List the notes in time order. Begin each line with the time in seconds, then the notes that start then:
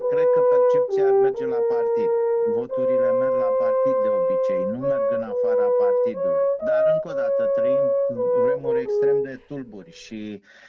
0.00 B4
0.88 G4
1.34 A#4
2.69 C5
4.79 C#5
5.27 B4
6.13 C#5
6.59 D#5
7.06 C#5
8.15 B4
8.63 A#4
8.84 G#4